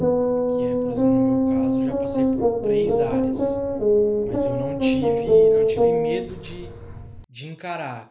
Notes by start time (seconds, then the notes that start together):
0.00 B3
0.96 C4
1.90 C#4
2.13 C4
2.41 A#3
2.62 G#3
2.88 A#3
3.10 C4
3.38 C#4
3.79 G#3
4.32 C#4
4.79 C4
5.02 A#3
5.27 A3
5.76 A#3